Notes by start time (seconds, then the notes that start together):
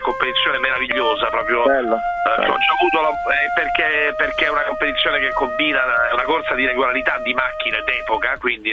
0.00 C5
0.89 D5
1.15 D#5
1.82 F5
2.41 G5
3.01 F5
3.90 D#5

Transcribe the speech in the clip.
competizione meravigliosa, proprio eh, che ho già avuto la- eh, perché, perché è una competizione che combina la- una corsa di regolarità di macchine d'epoca, quindi